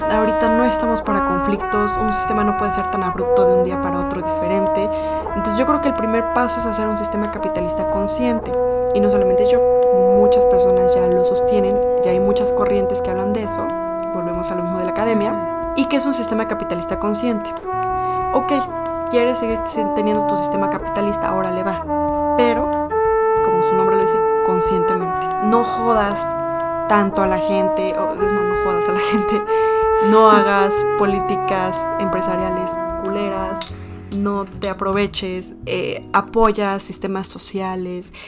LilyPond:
\new Staff \with { instrumentName = "trombone" } { \time 4/4 \tempo 4 = 57 dis'4 cis'8 fis'4. b8 cis'8 | dis'4 e'2 dis'4 | b1~ | b8. e'2.~ e'16~ |
e'8. fis'4 e'4 d'4 e'16~ | e'8. d'4 a'2 fis'16~ | fis'8. e'4 dis'4 gis'4~ gis'16 | a'4 gis'8 fis'8 e'2 | }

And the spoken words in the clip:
Ahorita no estamos para conflictos, un sistema no puede ser tan abrupto de un día para otro diferente. Entonces yo creo que el primer paso es hacer un sistema capitalista consciente. Y no solamente yo, muchas personas ya lo sostienen, ya hay muchas corrientes que hablan de eso, volvemos a lo mismo de la academia, y que es un sistema capitalista consciente. Ok, quieres seguir teniendo tu sistema capitalista, ahora le va. Pero, como su nombre lo dice, conscientemente. No jodas tanto a la gente, o es más, no jodas a la gente. No hagas políticas empresariales culeras, no te aproveches, eh, apoya sistemas sociales.